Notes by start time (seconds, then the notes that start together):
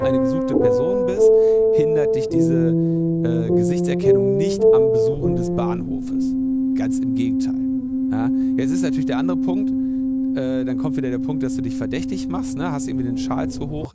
0.00 C4
0.60 B3
1.15 A3
2.30 E3
3.48 F3
4.02 G3
4.58 A3
5.22 F3
5.77 C4